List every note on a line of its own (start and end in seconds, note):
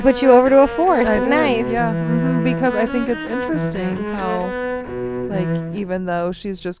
0.00 0.44 B3
0.48 0.87 A#3
0.87 1.31 B3
1.32 1.76 B2
1.77 2.65 E3
2.65 2.86 B3
2.86 3.08 C#4
3.11 3.30 D#4
3.30 3.52 B3
3.52 3.74 E3
3.77 3.96 F#3
3.96 4.18 G#3
4.20 4.41 A3
4.41 4.85 B3
4.87 5.30 B2
5.30 5.74 E3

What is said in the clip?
put you over to a fourth. I did, Knife. Yeah, hmm because I think it's interesting how, like, even though she's just